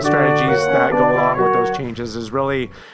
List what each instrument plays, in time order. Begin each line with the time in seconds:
0.00 tuba D3, trombone F#4, horn A4, trumpet D5
0.45 tuba A#3, horn C#5, trumpet F#5
0.68 trombone C#4
0.90 tuba B3, trombone D4, horn B4, trumpet D5
1.15 trombone E4
1.33 tuba F#3, trombone F#4, horn A#4, trumpet C#5